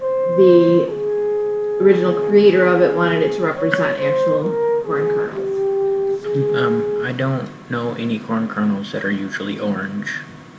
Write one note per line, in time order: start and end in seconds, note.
0.00 0.87 C5
0.87 3.52 G#4
3.55 3.98 C#5
3.98 4.42 C5
4.42 4.84 A#4
4.84 5.28 G#4
5.33 6.21 G4
6.21 7.09 G#4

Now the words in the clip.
The original creator of it wanted it to represent actual corn kernels. um, I don't know any corn kernels that are usually orange.